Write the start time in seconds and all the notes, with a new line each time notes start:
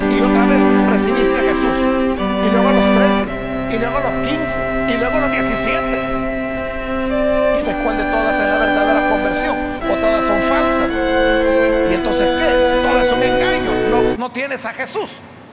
0.00 G3 B3 D4 G4
1.08 C4 E4
2.17 G3 B3 G4 D5
3.27 C3 C4 E5
6.55 C4
7.10 D5
7.60 B3 D4 G5
9.80 C4 E4 E5
10.89 A3 C5 F#5
11.45 G5
11.71 F#5
11.99 B3 B4
13.08 B2 D#4
13.64 A4